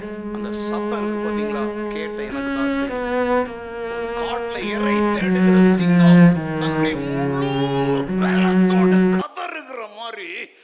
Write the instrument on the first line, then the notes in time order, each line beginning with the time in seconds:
cello
0.00 G#3
2.31 C#4
2.88 B3
3.46 A#3
4.62 G#3
5.20 F#3
5.78 F3
6.35 D#3
6.93 C#3
8.07 F#3